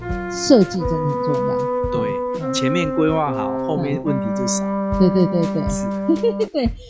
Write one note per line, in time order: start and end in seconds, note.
0.00 0.78 F4
0.78 2.39 B3
2.39 3.20 C4
3.24 4.04 C3
4.04 6.47 G3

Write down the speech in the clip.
设计真的很重要。对，嗯、前面规划好，后面问题就少。嗯、对对对对，是的，对，